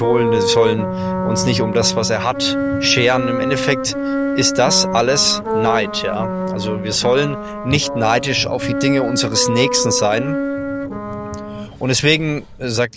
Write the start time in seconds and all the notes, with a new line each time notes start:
0.00 A#3
0.76 F#3
2.30 C#4
3.10 C4
3.89 C#4
4.64 F#3
5.04 G#3
5.43 A3
5.81 G#3
6.17 F#3
7.01 G#3
7.79 C#3
8.55 C#4
9.31 B3
10.11 C#4
10.89 G#3